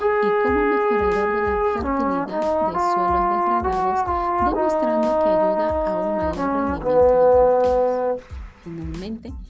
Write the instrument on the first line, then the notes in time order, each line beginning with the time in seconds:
trombone
0.00 G#4
1.82 C#4
2.28 D#4
2.73 F4
3.63 F#4
4.06 F4
4.54 D#4
6.35 C#4
6.81 B3